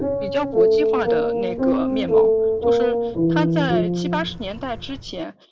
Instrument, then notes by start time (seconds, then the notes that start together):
tuba
0.00 C#4
0.53 A3
1.04 A#3
1.58 C4
2.08 A3
2.62 A#3
3.15 E3
3.68 F3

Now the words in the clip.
比较国际化的那个面貌，就是它在七八十年代之前，